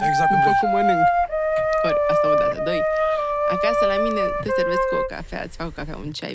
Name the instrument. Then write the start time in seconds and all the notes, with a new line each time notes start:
flute
0.00 G5
0.62 F5
1.29 D#5
1.89 D5
2.55 D#5
3.16 D5
4.47 C5